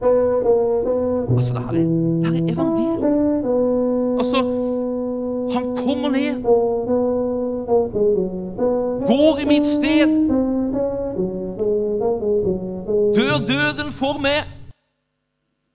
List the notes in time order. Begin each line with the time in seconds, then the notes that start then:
0.01 B3
0.43 A#3
0.84 B3
1.28 B2
1.70 E3
2.57 E4
3.01 D4
3.43 B3
6.44 A#3
6.86 B3
7.67 A#3
7.93 G#3
8.14 F#3
8.57 B3
8.99 C#4
9.46 D4
9.85 D#4
10.28 C4
10.72 C#4
11.16 F#3
11.57 G#3
12.00 A#3
12.20 G#3
12.44 F#3
12.86 G#3
13.28 C#3